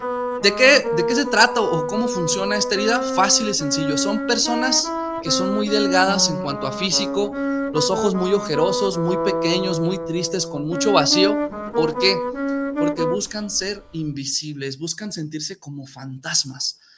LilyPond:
\new Staff \with { instrumentName = "bassoon" } { \time 4/4 \tempo 4 = 146 b4 gis4 ais4 b4~ | b2~ b8. c'4~ c'16~ | c'8. cis'2 dis'4 e'16~ | e'8. c'4 cis'4 fis4 gis16~ |
gis8. cis4 cis'4 b8 a8 gis16~ | gis8. b4 e2~ e16~ | e2 cis'4 d'4 | gis8 ais8 b4 cis'4 d'8 b8 | }